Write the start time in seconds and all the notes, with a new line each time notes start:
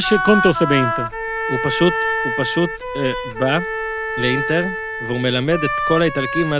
0.01 F#4
0.53 E4
1.11 A4
2.79 B4
3.34 A4
5.50 D5
6.02 C#5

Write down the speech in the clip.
שקונטה עושה באינטר. הוא פשוט, הוא פשוט אה, בא לאינטר, והוא מלמד את כל האיטלקים מה